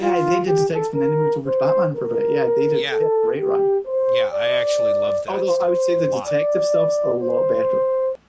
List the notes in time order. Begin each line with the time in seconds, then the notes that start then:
0.01 F4
0.46 G4
0.73 A4
0.93 A#4
1.45 C5
1.94 A#4
2.88 A4
3.35 G4
3.84 C5
4.30 D5
5.29 C5
6.24 D5
7.20 C5